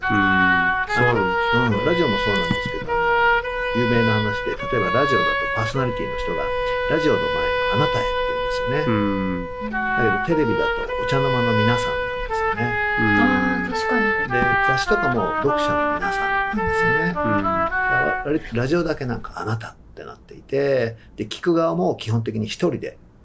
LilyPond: \new Staff \with { instrumentName = "oboe" } { \time 4/4 \tempo 4 = 105 fis'4. gis'8 ais'4 b'4~ | b'4 ais'4 b'2 | cis''2 b'2~ | b'1~ |
b'4 fis'4 ais'4 b'4~ | b'4. a'8 gis'2 | a'4 g'4 f'8 dis'8 d'4 | g'4 a'4 d'8 e'8 fis'4 | }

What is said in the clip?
うん。そうなんでしょうね。うん、ラジオもそうなんですけど、あの、有名な話で、例えばラジオだとパーソナリティの人が、ラジオの前のあなたへって言うんですよね。うん。うんだけどテレビだとお茶の間の皆さんなんですよね。うん。ああ確かにで、雑誌とかも読者の皆さんなんですよね。うん。ラジオだけなんかあなたってなっていて、で、聞く側も基本的に一人で